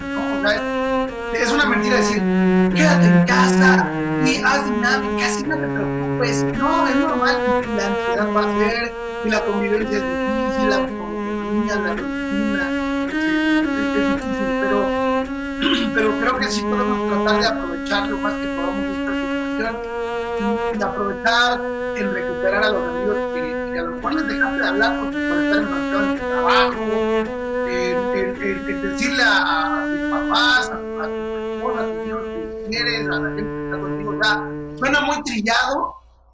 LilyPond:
\new Staff \with { instrumentName = "cello" } { \time 4/4 \tempo 4 = 55 cis'8 c'8 ais8 gis8 fis8 f8 fis8 dis8 | gis4 cis4 cis'8 b8 ais8 gis8 | ais4 c'4 gis4 cis'4 | dis'8 cis'8 c'4 cis'4 gis4 |
cis'2 ais4 b4~ | b2 cis'4 d'8 cis'8 | b8 a8 b4 cis'4 d'4 | a2 d2 | }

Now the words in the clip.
¿no? O sea, es, es una mentira decir, quédate en casa y haz dinámicas y no te preocupes. No, es normal y la ansiedad va a ser, y la convivencia es difícil, la monotonía, la rutina. es, difícil, pero, pero creo que sí podemos tratar de aprovechar lo más que podamos esta situación y, aprovechar en recuperar a los amigos que, a lo mejor les dejaste de hablar por, estar enfrascado en tu trabajo, en, decirle a, tus papás, a, tu esposa, a tus hijos que quieres, a la gente que está contigo. O sea, suena muy trillado,